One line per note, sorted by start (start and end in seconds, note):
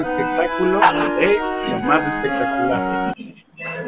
0.00 0.46 B3
0.00 0.45 D#4
0.00 0.89 B4
0.00 0.45 F#5
0.45 0.90 E4
0.45 0.88 E4
0.45 1.35 G#5
0.88 1.33 D4
0.88 1.35 F4
0.88 1.78 A#4
1.34 1.79 D#4
1.34 1.81 F#4
1.34 2.26 F#5
1.81 2.01 B3
1.81 2.26 D#4
1.81 2.67 G#4
2.01 2.23 G#3
2.23 2.45 C#4
2.23 3.14 C#4
2.23 2.71 F5
2.48 2.70 C#3
2.67 3.14 F#3
2.67 3.12 A#4
2.67 3.14 F#5